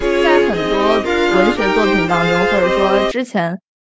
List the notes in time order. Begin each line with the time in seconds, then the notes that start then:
0.00 C#4 F4 G#4 C#5
0.52 C4 D#4 D#5
0.79 G4
1.03 D4 F4 A#4 F5
1.30 G#4
1.55 D#4 G4 A#4 G5
1.82 C5
1.96 A#4
2.07 F4 G#4 C5 F5
2.60 C4 G4 D#5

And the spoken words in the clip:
在很多文学作品当中，或者说之前，